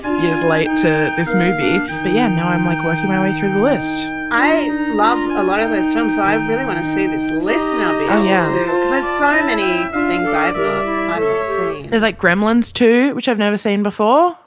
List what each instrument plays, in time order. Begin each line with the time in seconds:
0.00 tuba D4, clarinet F4, viola F4, trumpet G#5
0.61 tuba D#4, clarinet D#4, viola A#4, trumpet G5
1.26 tuba A#3, trumpet F5
1.57 clarinet D4
1.87 tuba D#3, clarinet D#4, trumpet G5
3.72 tuba D#4
4.34 tuba D4, clarinet F4, trumpet A#5
4.65 clarinet D#4
4.96 clarinet F4
5.29 trumpet G#5
5.55 clarinet D#4, tuba D#4, trumpet G5
6.23 tuba D#3
6.83 tuba D#4
7.45 clarinet G4, viola D#5, trumpet A#5
8.07 tuba E4, viola C#5
8.23 viola C5
8.66 tuba F4, clarinet F4, trumpet A5
9.01 viola D5
9.26 tuba C#4, clarinet E4, viola E5
9.60 trumpet G5
9.91 tuba D4, clarinet F4, trumpet F5
10.21 clarinet A4, viola D5
10.53 tuba G3, clarinet A#4, trumpet E5
10.83 clarinet E4
11.13 tuba A3, clarinet A4, viola C#5
11.46 clarinet G4